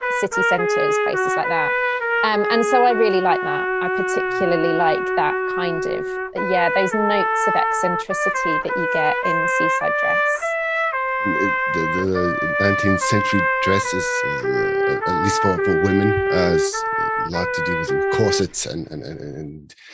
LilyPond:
\new Staff \with { instrumentName = "trumpet" } { \time 4/4 \tempo 4 = 104 b'8 ais'8 gis'4 fis'8 b'4 ais'8 | gis'4 fis'2.~ | fis'2. b'4 | a'2 d''8 c''8 b'4 |
c''4 d''4 e''4 c''4~ | c''4 d''4. c''4. | b'4 g'4 a'4 g'4~ | g'4 a'4 b'4 g'4 | }